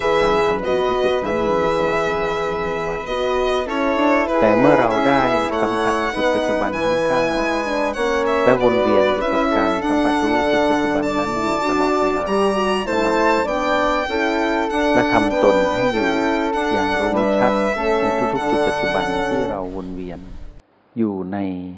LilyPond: <<
  \new Staff \with { instrumentName = "violin" } { \time 4/4 \tempo 4 = 98 e''4 dis''4 e''2~ | e''4 dis''4 cis''4 b'4 | e''4 fis''2 gis''4~ | gis''4 fis''8 e''8 d''4 e''4 |
fis''2 a''2 | ais''4 a''4 g''2 | fis''4 g''2 fis''4 | e''2 fis''2 | }
  \new Staff \with { instrumentName = "flute" } { \time 4/4 b'1~ | b'2 a'4 gis'4~ | gis'4 cis''4 b'2~ | b'4 cis''4 b'4. a'8~ |
a'2 d''2~ | d''4 c''4 d''4 a'4~ | a'4 b'4 a'2 | b'4 a'2. | }
  \new Staff \with { instrumentName = "horn" } { \time 4/4 gis'4 fis'4 gis'2~ | gis'4 fis'4 e'2~ | e'2 dis'4 e'4~ | e'8 d'8 cis'4 fis'4 e'4 |
d'2~ d'8 e'8 fis'4 | g'8 fis'8 e'4 d'4 e'4 | d'2 e'4 d'4~ | d'4 cis'4 d'4 cis'4 | }
  \new Staff \with { instrumentName = "bassoon" } { \time 4/4 e4 b4 e2~ | e4 b4 cis'8 d'8 e'8 dis'8 | cis'8 b8 a4 b4 e4 | gis4 ais4 b4 cis'4 |
d'4 d2 d'4 | g4 a4 b4 cis'4 | d'4 b4 cis'4 d'4 | g4 a4 d2 | }
>>